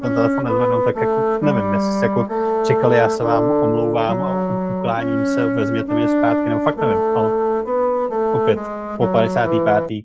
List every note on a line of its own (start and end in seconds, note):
0.00 0.45 C#4
0.46 0.91 B3
0.94 1.39 A3
1.40 2.28 G3
2.28 3.18 A3
3.20 4.07 D3
4.07 4.96 F#3
4.96 5.85 C#4
5.87 6.76 D4
6.76 7.64 A3
7.64 8.09 B3
8.09 8.54 A3
8.54 8.99 G#3
8.99 9.42 F#3
9.42 9.87 E3